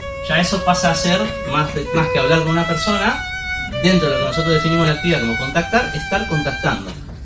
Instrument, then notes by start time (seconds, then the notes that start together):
violin
0.00 C#5
1.84 B4
2.46 E5
3.08 F#5
3.71 D5
4.31 E5
4.93 F#5
5.56 G5